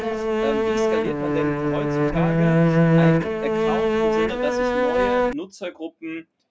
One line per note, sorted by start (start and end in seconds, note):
0.00 1.06 A3
1.06 2.13 D3
2.13 3.20 E3
3.23 4.29 A3
4.29 5.33 B3